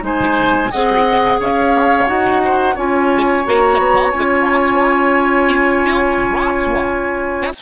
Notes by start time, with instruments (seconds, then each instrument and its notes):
0.00 bassoon G#3, clarinet D#4, oboe C5, flute G#5
0.70 bassoon C4, clarinet G#4, oboe D#5, flute F#5
1.39 bassoon C#4, oboe C#5, flute F5
2.06 bassoon D#4, clarinet F#4, flute F#5
2.44 oboe C5
2.74 bassoon C#4, clarinet F4, oboe C#5, flute G#5
3.43 bassoon A#3, clarinet F#4, flute A#5
3.78 bassoon B3
4.11 bassoon C#4, clarinet F4, flute G#5